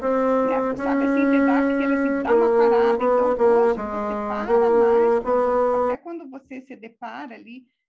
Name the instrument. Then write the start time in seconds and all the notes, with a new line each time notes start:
bassoon
0.00 C4
0.77 C#4
2.27 A#3
2.98 B3
3.37 A#3
3.76 G#3
4.46 A#3
5.24 B3